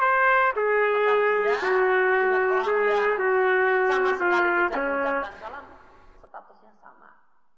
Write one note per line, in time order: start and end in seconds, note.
0.00 0.52 C5
0.55 1.60 G#4
1.62 2.66 F#4
2.66 3.18 G#4
3.18 4.19 F#4
4.19 4.71 F4
4.75 5.27 C#4